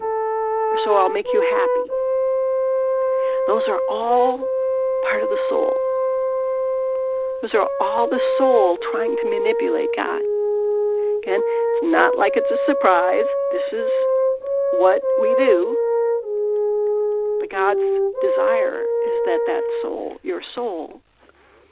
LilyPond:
\new Staff \with { instrumentName = "horn" } { \time 4/4 \tempo 4 = 96 a'2 b'4 c''4~ | c''2~ c''8 b'8 c''4~ | c''1 | cis''4 c''4 ais'2 |
gis'2 ais'4 b'8 cis''8~ | cis''2 c''4 cis''4 | c''4 ais'4 gis'2 | g'4 c''4 ais'2 | }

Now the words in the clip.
Or so I'll make you happy. Those are all part of the soul. Those are all the soul trying to manipulate God. Again, it's not like it's a surprise. This is what we do. But God's desire is that that soul, your soul,